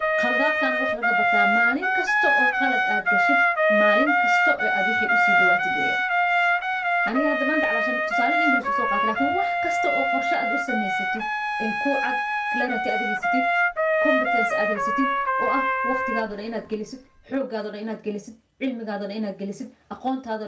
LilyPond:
\new Staff \with { instrumentName = "trumpet" } { \time 4/4 \tempo 4 = 118 dis''2 f''4. fis''8 | gis''4 fis''4 f''4 dis''4 | f''4 fis''4 f''4 fis''4 | f''4 fis''8 f''8 dis''2 |
f''4 cis''4 f''2~ | f''4 fis''4 gis''2~ | gis''4 fis''4 f''4 dis''4 | f''8 dis''8 cis''4 c''2 | }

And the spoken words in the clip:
Qaladaadkana wax laga bartaa maalin kasta oo qalad aad gashid maalin kasta oo aad wixii u sii dhawaatid weeyaan. Aniga hadda maanta calaashan tusaalen english u soo qaata laakiin wax kasta oo qorshe aad u samaysatid ee ku cad clarity aad haysatid competence aad haysatid oo ah waqtigaado dhan inaad gelisid xoogaado dhan inaad gelisid cilmigaado dhan inaad gelisid aqoontaado